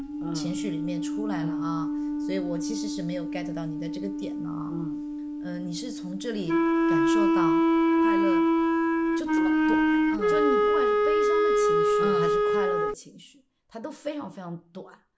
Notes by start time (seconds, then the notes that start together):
0.00 D4
6.47 E4
9.24 D#4
10.18 G#4